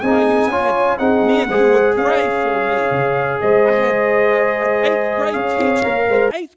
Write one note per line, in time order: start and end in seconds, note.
0.00 0.48 C4
0.00 0.51 D#4
0.00 0.50 G#4
0.00 0.97 G#5
0.48 0.97 C#4
0.48 0.98 F4
0.48 0.97 C#5
0.97 1.47 C4
0.97 1.47 D#4
0.97 1.46 G#4
0.97 1.95 F#5
1.47 1.96 G#3
1.47 5.83 G#4
1.47 1.95 C5
1.96 2.90 C#4
1.96 3.41 C#5
1.96 3.40 F5
2.90 3.39 C#3
3.40 5.35 G#3
3.40 5.32 C5
3.40 5.32 D#5
5.32 5.58 C#4
5.32 6.05 C#5
5.32 6.29 F5
5.58 5.82 C4
5.83 6.08 A#3
5.83 6.31 A#4
6.08 6.31 G#3
6.08 6.31 C5